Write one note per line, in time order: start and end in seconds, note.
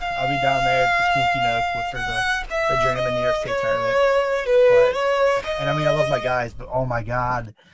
0.00 1.94 F5
1.94 2.44 F#5
2.50 2.95 E5
2.95 3.44 D#5
3.47 4.45 C#5
4.45 4.92 B4
4.92 5.42 C#5
5.43 6.43 D#5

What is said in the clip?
I'll be down there at the Spooky Nook for the the Journeyman New York State tournament. But and I mean I love my guys, but oh my god,